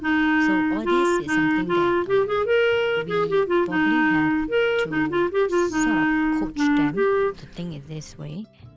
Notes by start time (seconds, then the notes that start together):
0.00 D#4
0.83 F4
1.24 D#4
1.66 F4
2.06 G4
2.26 G#4
2.45 A#4
3.07 G#4
3.28 G4
3.47 F4
3.68 D#4
4.48 A#4
4.88 D#4
5.09 F4
5.31 G4
5.49 F4
5.69 D#4
6.55 D4
6.93 G4